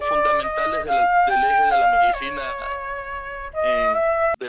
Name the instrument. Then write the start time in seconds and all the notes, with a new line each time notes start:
flute
0.00 D5
0.42 D#5
0.87 F5
1.29 G5
1.70 F5
2.13 C#5
3.53 D#5
3.94 E5